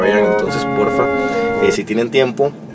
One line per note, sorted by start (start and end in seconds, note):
0.00 0.45 G#3
0.00 0.44 D#4
0.00 0.45 C5
0.00 0.23 G#5
0.23 0.44 F#5
0.44 0.89 C#3
0.44 1.75 C#4
0.44 1.34 G#4
0.44 1.76 F5
0.90 1.12 C#4
1.12 1.30 C4
1.30 1.52 A#3
1.30 1.76 A#4
1.56 1.76 G#3